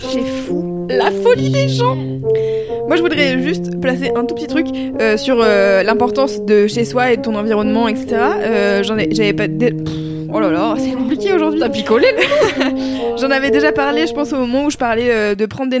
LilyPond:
\new Staff \with { instrumentName = "tuba" } { \time 4/4 \tempo 4 = 134 c'4 f4 g4 c4~ | c4 a4 ais4 f4~ | f4 ais4 c'4 cis'4 | ais4 gis2 cis4 |
cis'4 c'4 gis4 ais4 | dis2. dis'4 | c'4 gis4 cis'2 | c'4 ais4 a4 ais4 | }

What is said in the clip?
C'est fou. La folie des gens. Moi, je voudrais juste placer un tout petit truc euh, sur euh, l'importance de chez soi et de ton environnement, etc. Euh, J'en ai, j'avais pas. dé- Pff, Oh là là, c'est compliqué aujourd'hui. T'as picolé J'en avais déjà parlé, je pense au moment où je parlais euh, de prendre des